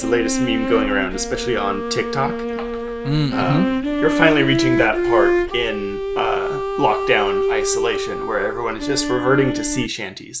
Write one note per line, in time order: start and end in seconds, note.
0.00 1.09 C4
1.12 3.30 A#3
3.30 3.83 C4
3.83 4.35 D4
4.35 4.90 E4
4.93 5.47 F4
5.49 8.76 G4
8.79 9.86 D4